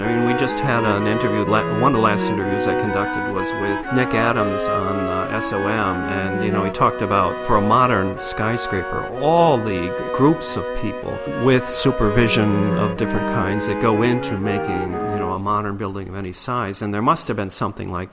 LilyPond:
<<
  \new Staff \with { instrumentName = "clarinet" } { \time 4/4 \tempo 4 = 125 b'4. cis''8 dis''4 cis''4~ | cis''4 b'4 fis''4 gis''4 | fis''8 e''8 dis''4 e''4 gis''4 | fis''4. e''8 dis''2~ |
dis''4 fis''2 dis''4~ | dis''2. cis''4 | dis''2 cis''4 dis''4 | b'2 ais'4 gis'4 | }
  \new Staff \with { instrumentName = "flute" } { \time 4/4 fis'4 gis'8 ais'8 b'2 | ais'4 fis'4 b'2 | cis''4 dis''4 cis''2~ | cis''4 b'8 ais'8 b'2~ |
b'4 cis''2 b'4~ | b'2. cis''4 | b'2. ais'4 | gis'2 g'4 dis'4 | }
  \new Staff \with { instrumentName = "clarinet" } { \time 4/4 dis'4. e'8 fis'4 gis'4 | fis'8 e'8 dis'2 e'8 dis'8 | cis'4 gis'2 e'8 dis'8 | cis'4 fis'2.~ |
fis'1~ | fis'1~ | fis'4 gis'2 dis'4~ | dis'4 e'8 cis'8 ais8 b16 cis'16 b4 | }
  \new Staff \with { instrumentName = "cello" } { \time 4/4 b8 ais8 gis4 dis4 e4 | fis4 b,4 b4 e'4 | ais4 c'4 cis'4. b8 | ais8 gis8 fis4 b2~ |
b4 ais2 b4~ | b2. ais4 | b8 ais8 gis8 fis8 f4 g4 | gis4 cis4 dis4 gis,4 | }
>>